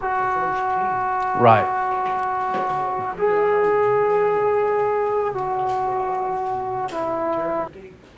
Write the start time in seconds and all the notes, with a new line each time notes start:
0.01 F#4
3.18 G#4
5.34 F#4
6.91 E4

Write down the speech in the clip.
the first king. Right. But Eli was a man of uh, a man of God, a man of integrity,